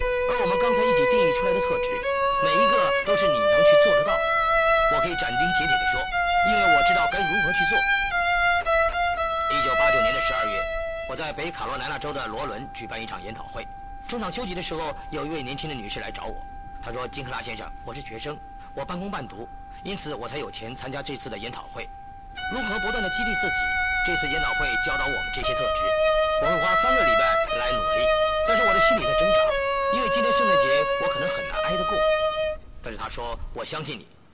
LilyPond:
\new Staff \with { instrumentName = "violin" } { \time 4/4 \tempo 4 = 59 b'2 cis''4 d''4 | e''4 fis''4 f''4 g''4 | f''8 e''16 f''16 e''2 g''4~ | g''1~ |
g''1~ | g''2 fis''2~ | fis''4 dis''4 e''4 dis''4 | e''8 dis''8 cis''2 dis''4 | }